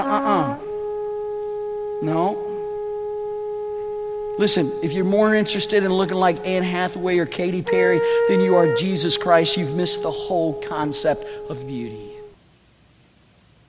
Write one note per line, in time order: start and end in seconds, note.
0.00 0.58 C#4
0.58 7.64 G#4
7.66 8.82 A#4
8.82 12.34 G#4